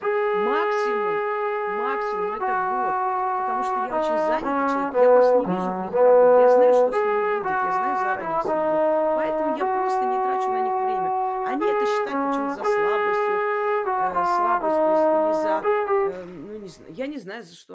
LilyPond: \new Staff \with { instrumentName = "trombone" } { \time 4/4 \tempo 4 = 119 gis'1~ | gis'8. fis'2. dis'16~ | dis'8. cis'4 b4 fis4 b16~ | b4.~ b16 gis'4 fis'4~ fis'16~ |
fis'16 e'8 dis'2~ dis'16 fis'4~ | fis'2. gis'4 | cis'4 gis'2~ gis'8 fis'8 | f'4 dis'2 gis'8 g'8 | }